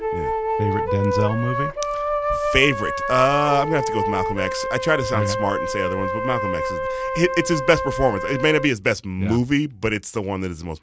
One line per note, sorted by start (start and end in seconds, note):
0.00 0.86 A4
0.86 1.28 B4
1.28 1.72 C#5
1.75 2.60 D5
2.60 3.47 C#5
3.47 4.34 A4
4.35 8.68 C5